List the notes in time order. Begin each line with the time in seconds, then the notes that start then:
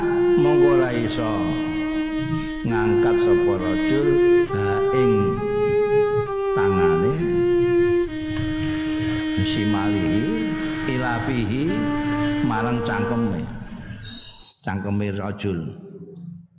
0.00 F4
0.88 D#4
2.68 F4
3.58 D#4
4.01 F4
4.48 G4
5.36 G#4
6.26 G4
7.18 F4
8.07 D#4
11.66 D4
12.53 A#3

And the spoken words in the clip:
mongko ora iso ngangkat sapa rajul ha ing tangane. Simalihi ilafihi marang cangkeme. Cangkeme rajul.